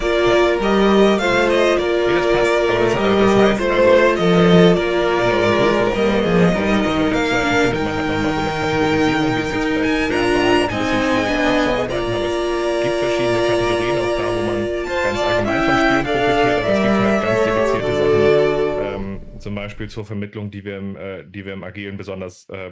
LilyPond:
<<
  \new Staff \with { instrumentName = "violin" } { \time 4/4 \tempo 4 = 101 d''4 dis''4 f''8 dis''8 d''4~ | d''4 dis''4 c''4 dis''4 | d''2 dis''2 | f''4 g''2.~ |
g''8 gis''8 ais''4 gis''2 | ais''1~ | ais''4 a''4 g''4 f''4 | e''2 d''2 | }
  \new Staff \with { instrumentName = "violin" } { \time 4/4 ais'2 c''4 ais'4~ | ais'2 c''4 a'4 | ais'2~ ais'8 gis'8 ais'4~ | ais'1~ |
ais'2 dis''2 | d''1~ | d''4 c''8 d''8 e''4 d''4~ | d''4 cis''4 a'2 | }
  \new Staff \with { instrumentName = "viola" } { \time 4/4 f'4 g'4 f'2~ | f'4 g'4 f'2~ | f'2 ais4 dis'4~ | dis'8 d'8 dis'2.~ |
dis'4 f'4 dis'4 d'8. gis'16 | f'1~ | f'2 e'4 a'4 | ais'4 a'8 g'8 fis'2 | }
  \new Staff \with { instrumentName = "cello" } { \time 4/4 ais4 g4 a4 ais4~ | ais8 a8 g4 a4 f4 | ais4 gis4 g8 f8 g8 dis8 | ais4 dis2. |
dis'4 d'4 c'4 b4 | ais1~ | ais4 f'4 cis'4 d'4 | g4 a4 d2 | }
>>